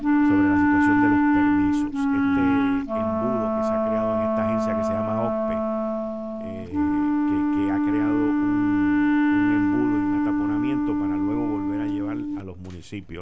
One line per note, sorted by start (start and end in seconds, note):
0.00 1.90 D4
1.90 2.85 C#4
2.85 6.66 A3
6.71 12.40 D4